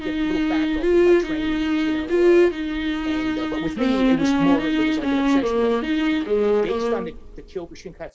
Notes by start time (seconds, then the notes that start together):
0.00 D#4
0.82 F4
1.23 D#4
2.09 F4
2.51 D#4
3.77 C4
4.17 C#4
4.58 D#4
5.02 C#4
5.42 A#3
5.82 D#4
6.26 G#3
6.68 A#3